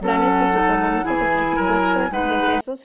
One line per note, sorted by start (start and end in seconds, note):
0.00 1.05 F#3
0.00 0.52 C#4
0.00 1.05 A4
0.00 1.07 F#5
0.52 1.02 D#4
1.02 1.57 E3
1.02 2.08 E4
1.02 1.55 G#4
1.02 2.12 G#5
1.55 2.10 F#3
1.55 2.08 A#4
2.10 2.61 G#3
2.10 2.61 D#4
2.10 2.61 B4
2.10 2.61 F#5